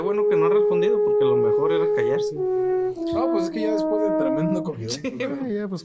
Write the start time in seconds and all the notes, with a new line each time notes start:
0.00 G#4
2.35 F#4
2.96 E4
3.51 D#4